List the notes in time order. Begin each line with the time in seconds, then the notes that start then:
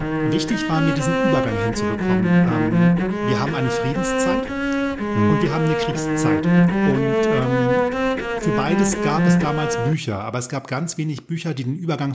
0.00 D#3
0.50 D#4
0.73 C#4
0.98 C4
1.48 A#3
1.74 G#3
1.99 F#3
2.23 F3
2.48 D#3
2.71 F3
2.99 F#3
3.09 G#3
3.49 A#3
3.94 C4
4.48 C#4
4.98 G#3
5.46 A#3
5.94 D#3
6.43 F3
6.71 G3
6.95 A3
7.42 B3
7.92 C4
8.20 A#3
8.41 G#3
8.67 G3
8.94 G#3
9.15 F3
9.42 A#3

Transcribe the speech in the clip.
wichtig war mir, diesen Übergang hinzubekommen. Ähm, wir haben eine Friedenszeit hm. und wir haben eine Kriegszeit. Und ähm, für beides gab es damals Bücher, aber es gab ganz wenig Bücher, die den Übergang